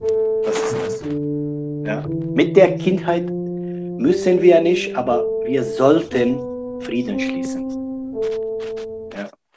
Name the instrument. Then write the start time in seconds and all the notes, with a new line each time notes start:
tuba
0.00 A3
1.01 D3
2.05 E3
3.04 F3
4.04 G3
5.08 A3
6.10 B3
7.11 C4
8.13 A3